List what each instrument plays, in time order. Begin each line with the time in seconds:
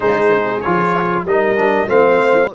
0.00 tuba G#3, trombone D#4, horn G#4, trumpet C5
0.60 tuba F3, trombone F4, trumpet C#5
1.24 tuba G3, trombone D#4, horn A#4, trumpet D#5
1.56 trombone D4
1.87 tuba A3, trombone C4, horn C5, trumpet F5